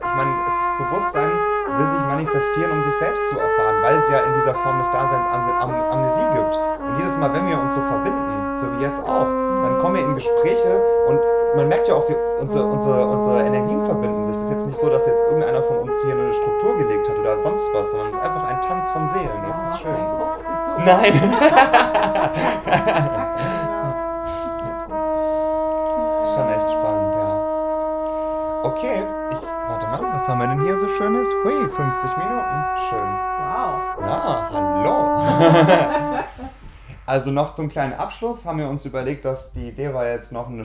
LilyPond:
\new Staff \with { instrumentName = "trombone" } { \time 4/4 \tempo 4 = 53 f'4 gis'8 cis'8 gis'4 a'4 | f'4 dis'4 cis'2 | c'4 ais2 gis4~ | gis4 ais4 gis'2 |
fis'4 e'8 dis'8 e'4 dis'4 | e'2 dis'2~ | dis'2 e'8 fis'8 g'4 | fis'2 e'8 d'4. | }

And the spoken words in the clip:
Ich meine, es ist Bewusstsein, will sich manifestieren, um sich selbst zu erfahren, weil es ja in dieser Form des Daseins Am Amnesie gibt. Und jedes Mal, wenn wir uns so verbinden, so wie jetzt auch, mhm. dann kommen wir in Gespräche und man merkt ja auch, wir, unsere, unsere, unsere Energien verbinden sich. Das ist jetzt nicht so, dass jetzt irgendeiner von uns hier eine Struktur gelegt hat oder sonst was, sondern es ist einfach ein Tanz von Seelen. Ja, das ist schön. Kein Koks gezogen. Nein. genau. ja, Schon echt spannend, ja. Okay, ich. Warte mal, was haben wir denn hier so Schönes? Hui, 50 Minuten. Schön. Wow. Ja, hallo. also noch zum kleinen Abschluss haben wir uns überlegt, dass die Deva jetzt noch eine